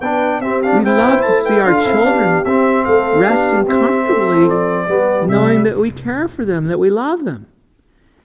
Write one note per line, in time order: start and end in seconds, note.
0.00 0.39 B3
0.00 0.43 D4
0.00 0.41 B4
0.00 0.41 G5
0.39 1.00 C4
0.39 0.63 C4
0.39 0.82 G4
0.39 0.61 E5
0.62 0.84 D4
0.62 0.82 F5
0.82 1.65 E4
0.82 1.43 C5
0.82 1.21 G5
1.04 1.24 B3
1.21 1.64 A3
1.21 1.41 A5
1.43 1.63 B4
1.43 1.64 G5
1.64 1.84 D4
1.64 1.85 F4
1.64 2.04 A4
1.64 2.44 F5
1.84 2.03 C4
1.84 2.03 E4
2.03 2.43 B3
2.03 2.44 D4
2.03 2.85 G4
2.44 2.85 C4
2.44 3.25 C4
2.44 2.84 E5
2.84 3.27 A3
2.84 3.25 A4
2.84 3.65 F5
3.25 3.67 B3
3.25 3.66 D4
3.25 4.04 G4
3.67 4.07 C4
3.67 4.88 C4
3.67 4.48 E5
4.04 4.46 A3
4.04 4.85 A4
4.46 4.87 F3
4.46 5.28 D5
4.88 5.27 G3
4.88 5.28 B3
4.88 5.73 G4
5.27 5.68 C3
5.27 5.68 G3
5.27 5.68 E5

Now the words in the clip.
We love to see our children resting comfortably, knowing that we care for them, that we love them.